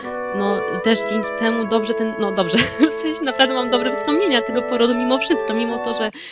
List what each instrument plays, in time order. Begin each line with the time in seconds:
0.00 tuba B3, trombone F#4, horn B4, trumpet D5
0.43 tuba A3
0.83 tuba G#3, trombone E4, trumpet E5
1.23 trumpet D5
1.63 tuba A3, horn A4, trumpet C#5
3.25 trombone A4, horn C5, trumpet E5
3.65 tuba G#3, horn D5
4.06 tuba A3, horn C#5
4.46 tuba B3, horn D5
4.87 tuba C#4, horn E5, trumpet A5
5.29 tuba A3, trombone G4, horn C#5
5.69 tuba B3, trombone F#4, horn D5